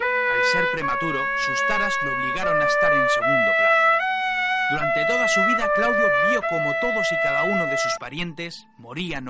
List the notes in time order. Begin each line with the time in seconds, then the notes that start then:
0.00 B4
0.81 C#5
2.41 D5
3.21 E5
3.99 F#5
4.80 E5
5.60 D5
6.41 E5